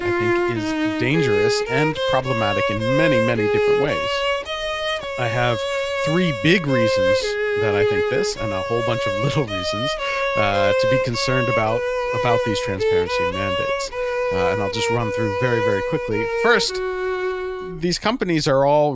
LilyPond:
\new Staff \with { instrumentName = "violin" } { \time 4/4 \tempo 4 = 108 f'4 dis'4 gis'4 ais'8 c''8 | cis''4 c''4 gis'4 cis''4 | dis''4 cis''2. | c''4 gis'2 cis''4~ |
cis''4 dis''4 cis''4 c''4 | cis''4 b'2 a'8 b'8 | cis''4 b'4. ais'8 b'4~ | b'4 ais'4 fis'2 | }